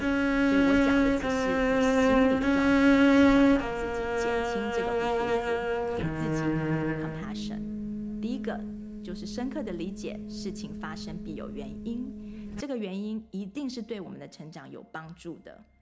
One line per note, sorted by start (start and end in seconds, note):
0.00 1.20 C#4
1.22 2.41 C4
2.41 3.59 C#4
3.59 5.99 A#3
6.02 7.21 D#3
7.21 12.61 G#3